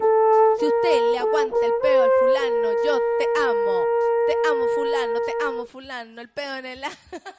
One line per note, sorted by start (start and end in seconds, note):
0.00 0.58 A4
0.58 1.18 A#4
1.20 1.50 A4
1.52 1.80 A#4
1.80 2.39 C5
2.39 5.69 A#4